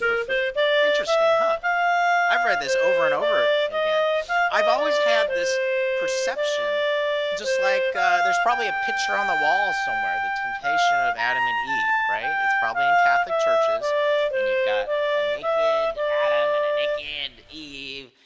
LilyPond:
\new Staff \with { instrumentName = "clarinet" } { \time 4/4 \tempo 4 = 113 ais'8 c''8 d''4 e''4 f''4~ | f''4 c''4 d''4 dis''4 | f''8 dis''8 d''4 c''2 | d''2 c''4 f''4 |
g''1 | f''4 ais''4 a''4 g''4 | f''4 e''4 d''4 c''4 | d''4 e''4 d''2 | }